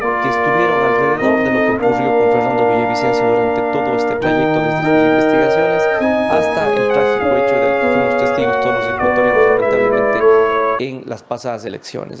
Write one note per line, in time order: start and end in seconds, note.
0.00 1.20 A#3
0.00 1.19 F4
0.00 1.53 A#4
0.00 1.17 D5
1.17 1.79 C4
1.17 1.79 D#4
1.17 1.77 D#5
1.53 1.81 A4
1.79 4.19 A#3
1.79 4.19 D4
1.79 4.79 A#4
1.79 4.21 F5
4.21 4.81 D#3
4.21 4.83 D#4
4.21 6.00 G5
4.79 5.39 D#4
4.79 6.02 A#4
4.79 6.59 D#5
5.39 5.99 C#4
5.99 6.29 C4
5.99 6.61 D#4
5.99 6.90 G#5
6.30 6.58 A#3
6.58 7.18 G#3
6.58 8.41 G#4
6.58 6.74 C#5
6.74 7.19 C5
6.90 7.19 F#5
7.19 7.81 C#4
7.19 9.02 C#5
7.19 8.39 F5
7.81 8.36 B3
8.36 8.96 A#3
8.36 9.60 F#4
8.36 8.98 F#5
8.98 9.30 B3
8.98 10.19 B4
8.98 9.58 D5
9.34 9.63 A3
9.60 10.19 G#3
9.60 10.79 E4
9.60 9.91 E5
9.91 10.19 D5
10.19 10.79 A3
10.19 10.49 A4
10.19 10.79 C#5
10.49 10.79 C#5